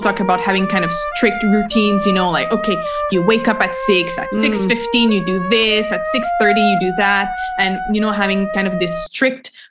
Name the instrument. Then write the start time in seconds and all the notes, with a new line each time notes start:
flute
0.00 A#4
0.57 D5
1.11 F5
1.70 D5
2.30 D#5
2.83 D5
3.13 C5
4.53 A#4
5.08 C#5
5.66 D#5
6.23 F5
6.80 F#5
7.95 D#5